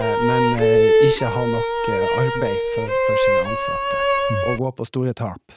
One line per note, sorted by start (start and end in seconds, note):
0.00 0.57 A#4
0.59 1.16 A4
1.18 2.87 A#4
2.87 3.44 C5
3.44 4.58 C#5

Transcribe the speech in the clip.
men ikke ha nok arbeid for, for sine ansatte. Mm. Og gå på store tap.